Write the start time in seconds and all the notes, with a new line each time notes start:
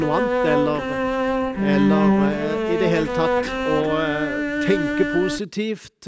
0.00 B3
0.77 C4
1.56 G3
2.31 A3
3.06 B3
3.46 C4
3.85 D4